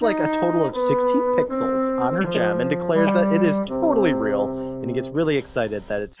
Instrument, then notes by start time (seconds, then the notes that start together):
bassoon
0.00 D#4
0.73 B3
1.48 C4
2.23 F3
2.93 G3
3.67 C3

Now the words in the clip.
like a total of 16 pixels on her gem and declares that it is totally real, and he gets really excited that it's